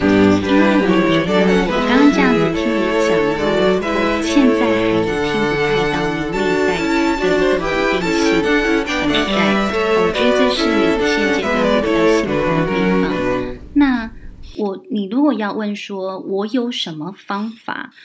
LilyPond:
<<
  \new Staff \with { instrumentName = "violin" } { \time 4/4 \tempo 4 = 142 g'4 b'4 cis''4 d''8 fis''8 | e''2 cis''2 | d''4 e''4 cis''2 | fis''2. a''4~ |
a''2 g''4 a''8 g''8 | fis''4 g''8 fis''8 e''2 | d''4 e''4 fis''4 e''8 d''8 | cis''4 b'4 ais'4 b'4 | }
  \new Staff \with { instrumentName = "violin" } { \time 4/4 d'4 g'2 a'4 | b'8 a'8 gis'4 a'2~ | a'4 b'4 a'2~ | a'1~ |
a'4 d''8 c''8 b'4 a'4~ | a'4 d''2 cis''4 | b'4 a'2 b'4 | a'4 fis'2. | }
  \new Staff \with { instrumentName = "viola" } { \time 4/4 b4 d'4 e'4 d'8 cis'8 | b4 e'2. | fis'4 e'2. | d'2. fis'4 |
e'4 fis'4 g'4 e'4 | d'8 e'8 d'4 b'4 a'4 | fis'4 e'4 d'8 cis'8 b4 | e'4 d'4 cis'4 d'4 | }
  \new Staff \with { instrumentName = "cello" } { \time 4/4 g,4 g4 fis8 e8 fis4 | gis4 fis8 e8 a2 | gis8 fis8 gis4 a4 a,4 | d2. d'4 |
cis'4 d'4 e'4 cis'4 | d'8 cis'8 b8 a8 g4 a4 | b4 cis'4 d'4 gis4 | a4 d8 e8 fis4 b,4 | }
>>